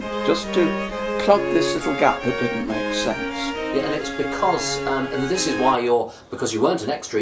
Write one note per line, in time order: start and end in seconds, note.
0.00 0.43 G#3
0.00 0.43 G#4
0.00 0.45 C5
0.00 1.34 D#5
0.43 0.87 G3
0.43 0.87 A#4
0.43 0.90 C#5
0.89 1.32 G#3
0.89 1.33 G#4
0.89 1.32 C5
1.32 1.76 C#3
1.32 1.78 F4
1.32 1.76 G#4
1.32 1.79 C#5
1.78 1.96 C#4
1.78 2.22 G#4
1.78 2.67 C#5
1.78 2.19 F5
1.96 2.19 C4
2.19 2.66 A#3
2.19 2.66 A#4
2.19 2.64 G5
2.66 3.10 G#3
2.66 3.10 D#4
2.66 3.08 C5
2.66 3.10 G#5
3.08 3.55 A#3
3.08 3.75 A#4
3.08 3.30 G5
3.15 3.55 C#4
3.30 3.52 F5
3.54 4.00 C4
3.54 3.99 D#4
3.54 3.99 D#5
3.78 5.75 G#4
3.99 4.42 C#4
3.99 5.32 C#4
3.99 5.10 F5
4.42 4.86 C#3
4.89 5.33 C#4
5.12 5.34 F#5
5.32 5.75 C4
5.32 5.75 D#4
5.32 5.75 G#5